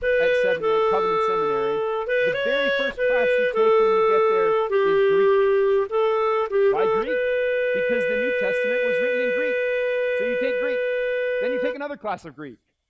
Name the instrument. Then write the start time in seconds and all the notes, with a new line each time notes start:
clarinet
0.02 B4
0.60 A4
2.07 B4
2.33 C#5
2.97 B4
3.53 A4
4.69 G4
5.89 A4
6.49 G4
6.75 A4
7.05 B4